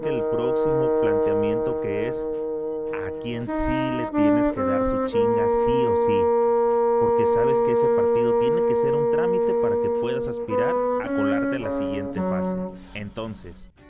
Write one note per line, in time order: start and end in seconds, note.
0.00 3.44 D#3
3.46 4.12 D#4
4.12 4.53 D4
4.55 5.10 C4
5.11 10.47 A#3
10.47 11.02 B3
11.02 11.57 C#4
11.59 12.15 C#3
12.15 12.70 F#3